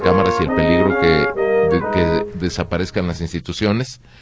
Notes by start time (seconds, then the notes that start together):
0.00 A#3 F4 A#4 C#5
0.44 C4 D#4 G#4 D#5
0.89 C#4 F5
1.34 G3 A#3 A#4 D#5
1.69 C#5
1.79 G#3 D#4 G#4 B4